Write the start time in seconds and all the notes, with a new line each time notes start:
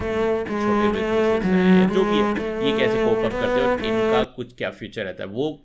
0.00 A3
0.48 G#3
0.94 A3
1.43 F#3
1.88 G#3
2.38 A3
3.31 B3
3.80 A3